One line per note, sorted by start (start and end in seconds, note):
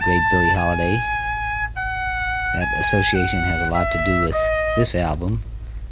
0.00 0.56 A5
0.56 1.70 G#5
1.75 2.60 F#5
2.60 3.14 G#5
3.14 3.71 F#5
3.73 4.30 E5
4.32 4.89 D#5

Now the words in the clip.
great Billie Holiday. That association has a lot to do with this album